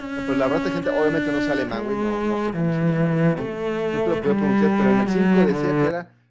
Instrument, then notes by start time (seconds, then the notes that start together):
cello
0.00 C#4
0.83 D4
1.71 G#3
2.53 E3
3.37 A3
4.26 G3
5.07 F#3
5.50 D3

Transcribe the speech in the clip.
No, pero la rata gente, obviamente no es alemán, güey, no, no sé cómo se llama. No, no te lo podía pronunciar, pero en el 5 decía que era